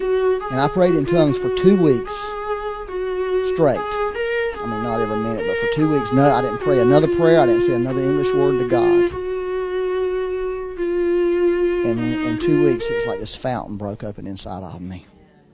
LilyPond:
\new Staff \with { instrumentName = "viola" } { \time 4/4 \tempo 4 = 145 fis'4 gis'4 fis'8 f'8 fis'4~ | fis'4 gis'2 fis'4~ | fis'4 gis'4 ais'4 gis'4~ | gis'4 ais'4 gis'2 |
fis'4 f'2 fis'4~ | fis'4 f'4 fis'2~ | fis'2 f'2~ | f'4 dis'4 f'4 ais'4 | }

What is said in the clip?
And I prayed in tongues for two weeks straight. I mean, not every minute, but for two weeks, no, I didn't pray another prayer. I didn't say another English word to God. And in two weeks, it was like this fountain broke open inside of me.